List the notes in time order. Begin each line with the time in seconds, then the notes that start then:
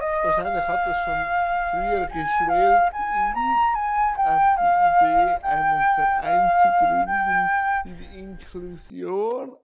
0.00 D#5
0.43 F5
2.10 G#5
2.48 F5
2.92 G#5
3.34 A#5
3.74 G#5
4.16 G5
4.56 F5
5.42 G5
6.22 F5
7.05 G5